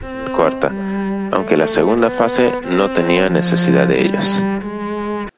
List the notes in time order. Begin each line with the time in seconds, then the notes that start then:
0.02 C4
0.67 G3
1.32 A3
1.98 B3
2.63 C4
3.27 F3
3.95 G3
4.61 G#3